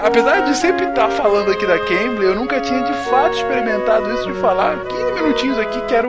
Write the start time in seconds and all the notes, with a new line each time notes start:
0.00 A#3 C#4 A#4 F#5
0.31 C4 D#4
0.59 C#4 F4 G#4 F5
0.91 G4 A#4
1.20 G#3 G#4 C5 D#5
2.41 C#4 C#5 F5
3.01 A#3 F#4 F#5
3.35 F5
3.64 B3 D#5
3.93 B4
4.23 F#3 A#4 C#5
4.83 B3 B4 D#5
5.17 A#3
5.44 G#3 G#4 E5